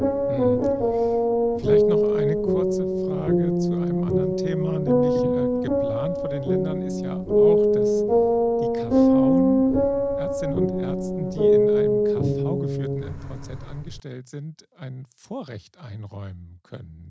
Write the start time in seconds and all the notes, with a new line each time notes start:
0.00 C#4
0.38 B3
0.60 C#4
0.80 A#3
1.64 G#3
2.44 F#3
3.27 F3
4.08 F#3
4.86 B3
5.66 C#4
6.46 F#3
7.28 G#3
8.08 A#3
8.90 C4
9.73 C#4
10.55 F#3
11.37 G#3
12.19 C#3